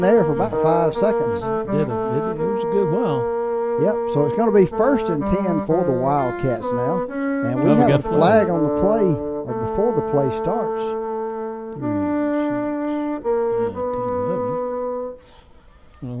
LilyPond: \new Staff \with { instrumentName = "bassoon" } { \time 4/4 \tempo 4 = 127 ais4 dis4 ais4 a8 g8 | a4 ais2.~ | ais2 a4 g4 | f4 f'4 b4 cis'4 |
d'4 a4 d2 | a1~ | a4 d'2. | ais4 b2. | }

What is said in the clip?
there for about five seconds. Mm-hmm. Did a, it, it was a good while. Yep. So it's going to be first and ten for the Wildcats now, and we Oh, have a a flag flag. on the play or before the play starts. Three, six, nine, ten, eleven. I don't know